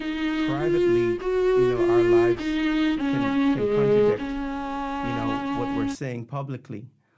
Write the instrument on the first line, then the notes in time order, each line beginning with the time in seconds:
viola
0.00 D#4
0.58 F4
1.20 F#4
1.76 F4
2.39 D#4
2.98 C#4
3.56 G#3
4.18 C#4